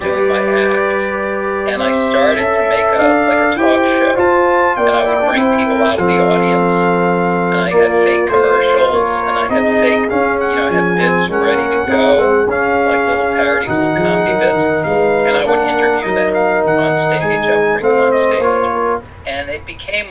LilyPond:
<<
  \new Staff \with { instrumentName = "trumpet" } { \time 4/4 \tempo 4 = 101 d''2. e''4~ | e''4 f''4 g''4 a''4 | g''2 f''2~ | f''4 d''4 c''4 cis''4 |
dis''4 f''8 fis''8 gis''4 fis''4~ | fis''4 f''2 fis''4~ | fis''4 f''4 fis''4 dis''8 f''8 | fis''4 gis''4 f''8 dis''8 cis''4 | }
  \new Staff \with { instrumentName = "horn" } { \time 4/4 b'2. c''4 | e''4 d''4 c''2 | d''4 c''8 ais'8 a'2~ | a'4 f'4 c''4 ais'4 |
gis'2. ais'4 | gis'2. fis'8 gis'8 | ais'4 b'4 ais'2~ | ais'4 gis'4 c''4. ais'8 | }
  \new Staff \with { instrumentName = "trombone" } { \time 4/4 g'1 | a'2 g'4 f'4~ | f'8 e'16 d'16 e'4 c'2~ | c'4 ais4 f'2 |
dis'4 cis'4. c'8 cis'4 | dis'8 c'8 cis'2 dis'4~ | dis'2 d'4 dis'4~ | dis'2 c'4 f'4 | }
  \new Staff \with { instrumentName = "tuba" } { \time 4/4 g2. c'4 | cis'4 d'4 e'4 f'4 | ais4 c'4 f2~ | f4 ais4 a4 ais4 |
c'4 cis'4 f4 gis8 ais8 | c'8 gis8 cis'2 dis8 f8 | fis8 dis8 gis4 ais4 fis4 | dis4 gis4 a4 ais4 | }
>>